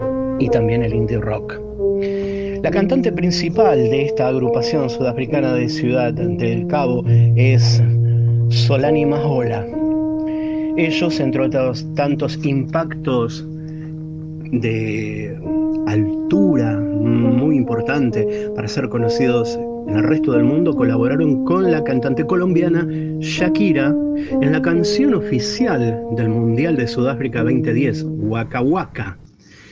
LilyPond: \new Staff \with { instrumentName = "tuba" } { \time 4/4 \tempo 4 = 68 c'8 ais8 gis4 g4 f4 | a4 ais4 dis4 f4 | ais,2 ais4 dis'4~ | dis'4 dis2.~ |
dis4. dis'4 d'4 c'8 | ais8 gis4 ais4 dis'8 d'8 c'8~ | c'8 ais4 dis4 dis'8 d'8 c'8 | gis4 ais2 dis4 | }